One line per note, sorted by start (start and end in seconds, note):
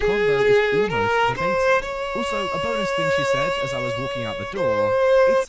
0.00 0.88 G#4
0.88 1.34 A#4
1.36 1.81 C5
1.82 4.55 C#5
4.56 5.45 C5